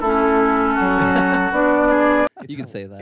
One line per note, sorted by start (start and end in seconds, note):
0.00 0.78 A3
0.00 1.52 C#4
0.00 0.74 E4
0.00 1.52 A4
0.74 1.51 F#3
0.74 1.88 F#4
1.51 2.27 B3
1.51 2.27 D4
1.51 2.27 D5
1.90 2.27 G#4